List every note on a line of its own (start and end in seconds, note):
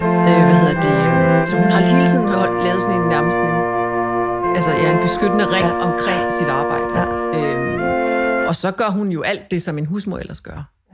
0.00 0.71 F3
0.00 0.72 A3
0.00 0.73 F4
0.00 2.20 C5
0.73 1.47 E3
0.73 1.07 G3
0.73 1.47 G4
1.07 1.44 C4
1.47 2.21 F3
1.47 2.21 A3
1.47 8.49 F4
2.21 4.44 A#2
2.21 4.43 A#3
2.21 4.42 D5
4.42 5.17 F3
4.42 5.18 A3
4.42 5.16 C5
5.19 7.77 A#3
5.19 7.79 A#3
5.19 7.41 D5
7.41 7.77 D#5
7.77 8.49 A3
7.77 8.49 C4
7.77 8.49 F5